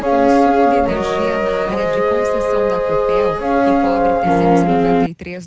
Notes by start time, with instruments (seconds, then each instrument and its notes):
0.00 double bass C#4, viola G#4, horn C#5, flute F5
0.85 double bass F#3, viola A#4, flute D#5
1.70 double bass G#3, viola G#4, horn C5
3.38 double bass C#4, horn C#5, flute F5
3.82 horn C5
4.23 double bass F3, viola C#4, horn A#4
4.64 viola C4, horn G#4